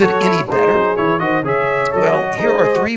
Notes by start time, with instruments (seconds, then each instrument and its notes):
0.00 tuba F#3, trombone F#4, horn A4, trumpet C#5
0.22 trombone E4
0.49 tuba G#3, trombone D#4, horn G#4, trumpet C5
0.73 tuba F#3
0.96 tuba E3, trombone E4, trumpet C#5
1.19 tuba D#3, trombone F#4, horn C5, trumpet D#5
1.42 tuba C#3, trombone G#4, horn C#5, trumpet E5
1.91 tuba F#3, trombone A4, trumpet D#5
2.13 trombone F#4
2.37 tuba G#3, trombone D#4, horn C5
2.62 trombone G#4
2.74 trombone F#4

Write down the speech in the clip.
it any better? Well, here are three